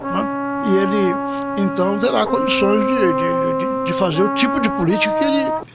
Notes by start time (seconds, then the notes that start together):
0.00 C#4
2.27 C4
4.12 C#4
4.87 D#4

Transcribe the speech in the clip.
Né? e ele então terá condições de, de, de, fazer o tipo de política que ele